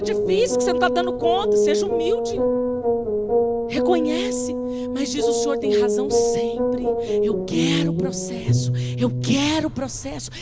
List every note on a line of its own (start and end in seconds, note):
0.00 0.23 G#3
0.25 0.48 F#3
0.49 1.19 B3
1.21 1.41 A#3
1.41 1.88 G#3
1.88 2.35 A#3
2.37 2.82 B3
2.82 3.04 A#3
3.04 3.28 G#3
3.28 3.75 A#3
3.75 5.16 B3
5.18 5.61 A#3
5.61 6.08 G#3
6.10 6.56 A#3
6.56 6.79 B3
6.84 7.06 A#3
7.06 7.30 G#3
7.31 7.51 F#3
7.51 7.96 E3
7.96 8.43 F#3
8.47 9.40 B2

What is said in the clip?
difícil, que você não está dando conta, seja humilde. Reconhece, mas diz o Senhor tem razão sempre. Eu quero o processo, eu quero o processo,